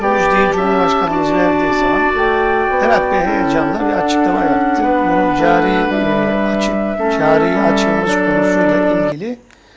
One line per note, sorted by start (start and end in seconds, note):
0.00 0.54 B3
0.00 1.07 G4
0.00 0.54 D5
0.00 0.52 G5
0.52 1.08 C#4
0.52 1.10 E5
0.52 2.13 A5
1.08 2.14 D4
1.08 3.22 F#4
1.08 3.25 D5
2.14 2.67 A3
2.14 3.77 G5
2.69 3.22 B3
3.22 3.77 C#4
3.22 3.75 E4
3.22 4.83 A4
3.76 6.98 D4
3.76 4.31 D4
3.76 5.91 F#5
4.31 4.82 C#4
4.82 5.35 B3
4.82 6.97 B4
5.37 5.88 A3
5.88 6.96 G3
5.88 8.05 E5
6.98 7.51 A3
6.98 8.05 C#4
6.98 9.12 A4
7.54 8.04 G3
8.04 9.11 F#3
8.04 9.12 D4
8.04 9.12 D5